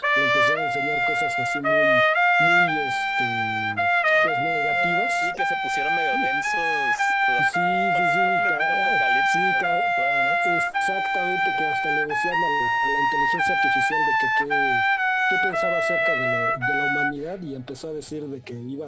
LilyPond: \new Staff \with { instrumentName = "trumpet" } { \time 4/4 \tempo 4 = 112 d''4 f''2 dis''4 | f''4 g''2 f''8 dis''8 | f''2 g''2 | gis''4 g''4 f''2 |
g''2 f''2 | g''2~ g''8 gis''8 ais''4~ | ais''4 g''4 a''4 g''4 | fis''4 e''2 fis''4 | }